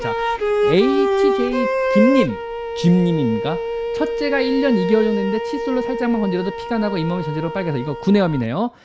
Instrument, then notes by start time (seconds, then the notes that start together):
violin
0.00 A#4
0.38 G#4
0.78 G4
1.52 C5
2.27 A#4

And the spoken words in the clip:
자 HJ 김님, 쥐님입니까? 첫째가 1년 2개월 정도 됐는데 칫솔로 살짝만 건드려도 피가 나고 잇몸이 전체로 빨개서 이거 구내염이네요.